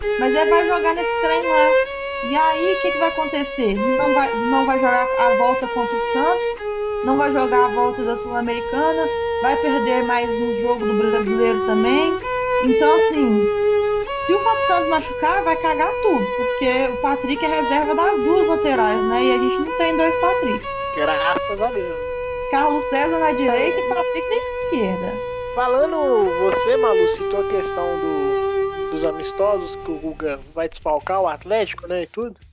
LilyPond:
\new Staff \with { instrumentName = "violin" } { \time 4/4 \tempo 4 = 64 gis'4 ais'8 c''8 cis''2 | c''8 ais'8 c''4 ais'4 gis'4~ | gis'4 ais'2~ ais'8 gis'8 | fis'4 b'8 a'8 gis'4 cis''4 |
b'2~ b'8 ais'8 gis'4 | fis'4 b'4 cis''4 b'4~ | b'2.~ b'8 fis'8 | b'8 a'8 g'2. | }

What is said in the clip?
Mas ele vai jogar nesse trem lá. E aí, o que, que vai acontecer? Não vai, não vai jogar a volta contra o Santos, não vai jogar a volta da Sul-Americana, vai perder mais um jogo do brasileiro também. Então, assim, se o Fábio Santos machucar, vai cagar tudo, porque o Patrick é reserva das duas laterais, né? E a gente não tem dois Patrick. Graças a Deus. Né? Carlos César na direita é. e Patrick na esquerda. Falando, você, Malu, citou a questão do, dos amistosos, que o Guga vai desfalcar o Atlético, né, e tudo.